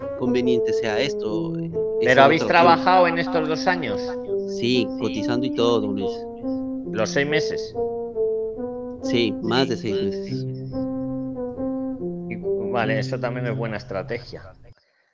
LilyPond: \new Staff \with { instrumentName = "tuba" } { \time 4/4 \tempo 4 = 140 cis'8 b8 a4 gis4 e4 | a4 b4 c'2~ | c'4 b4 g4 c'4 | d'4 c'4 ais4 c'4 |
f4 a4 ais4 a4 | b4 c'4 f4 g4 | c4 c'4. b8 c'4 | f4 g4 c2 | }